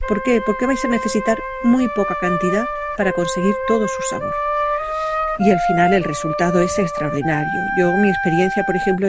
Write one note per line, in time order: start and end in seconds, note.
0.01 1.77 C5
1.77 2.97 D5
3.00 4.20 C5
4.20 4.77 D5
4.77 5.37 D#5
5.39 5.99 F5
5.99 7.19 D5
7.20 8.98 G5